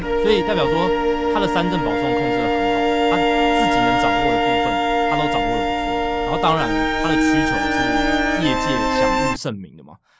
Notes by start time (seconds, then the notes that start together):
0.00 A#3 D4 A#4
1.88 F5
6.55 D#4 G5
7.50 D4
8.41 C4 C5 A5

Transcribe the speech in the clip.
所以代表说。他的三振保送控制的很好，他自己能掌握的部分，他都掌握的不错。然后，当然，他的需求是业界享誉盛名的嘛。